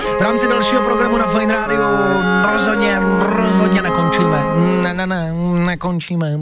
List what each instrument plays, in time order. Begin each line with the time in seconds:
0.00 trombone G#4, saxophone C5, oboe D#5
0.06 cello G#3
1.63 cello C#3, saxophone C#5, oboe F5
2.19 cello C#4, trombone C#4, saxophone G#4
2.49 cello C4
2.73 cello A#3, saxophone A#4
3.03 cello G#3
3.29 cello F#3, oboe D#5
3.82 cello G#3, trombone C4, saxophone G#4